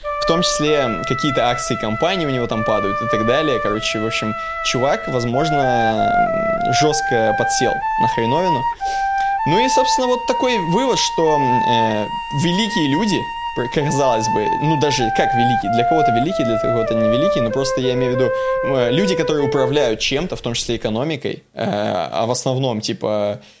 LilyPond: \new Staff \with { instrumentName = "flute" } { \time 4/4 \tempo 4 = 96 d''4 e''2. | d''2 e''2~ | e''8 f''8 g''8 f''8 e''8 f''8 g''4~ | g''8 a''8 ais''4 g''4 a''4 |
ais''2 a''4 ais''4~ | ais''2 a''2 | g''4 f''4 e''4 d''4 | c''8 b'8 c''4 b'4 a'4 | }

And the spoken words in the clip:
В том числе какие-то акции компании у него там падают и так далее. Короче, в общем, чувак, возможно, жестко подсел на хреновину. Ну и, собственно, вот такой вывод, что э, великие люди, казалось бы, ну даже как великий, для кого-то великий, для кого-то не великий, но просто я имею в виду люди, которые управляют чем-то, в том числе экономикой, э, а в основном типа